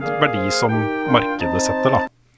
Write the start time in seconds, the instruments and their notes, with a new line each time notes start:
0.00 tuba A#3, trombone G#4, horn D5, trumpet F5
0.35 horn C5
0.68 tuba D#4, trombone G4, horn A#4, trumpet G5
1.05 tuba D4, trombone F4
1.39 tuba C4, trombone D#4, horn C5, trumpet A5